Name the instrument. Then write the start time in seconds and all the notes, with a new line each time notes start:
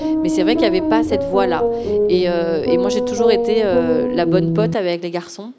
tuba
0.00 D#4
0.55 E4
0.78 D#4
1.09 C#4
1.33 B3
1.57 A#3
1.85 G#3
2.10 F#3
2.65 B3
3.16 A#3
3.71 B3
4.22 E3